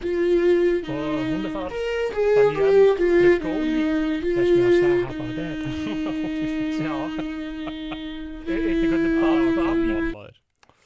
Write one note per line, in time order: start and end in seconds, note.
0.02 0.83 F4
0.83 1.67 D#4
1.69 2.12 A#4
2.12 2.54 G#4
2.54 2.97 G4
2.98 3.40 F4
3.40 4.22 D#4
4.22 5.06 F4
5.08 8.45 D#4
8.45 10.14 E4